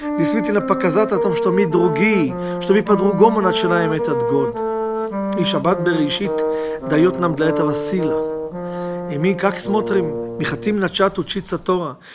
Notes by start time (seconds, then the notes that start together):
0.00 D4
0.56 C4
1.13 A#3
1.69 A3
2.26 F3
2.84 G3
3.39 A3
3.96 A#3
4.53 A3
5.09 G3
5.62 F3
6.22 D#3
6.79 C3
7.38 D3
7.95 D#3
8.51 F3
9.62 A#2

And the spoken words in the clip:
действительно показать о том, что мы другие, что мы по-другому начинаем этот год. И шаббат Берешит дает нам для этого сила– И мы как смотрим, мы хотим начать учиться Тора,